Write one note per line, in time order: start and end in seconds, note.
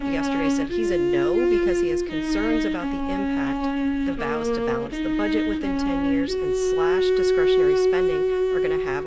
0.00 0.68 C#4
0.69 2.09 F4
2.09 2.78 D#4
2.80 4.18 C#4
4.18 4.87 A#3
4.92 5.61 D#4
5.61 6.28 C#4
6.28 9.06 F#4